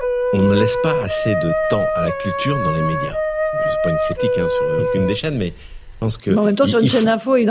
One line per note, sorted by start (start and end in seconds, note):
0.00 1.03 B4
1.06 2.07 D#5
2.07 3.10 C#5
3.11 4.14 D#5
4.16 5.20 B4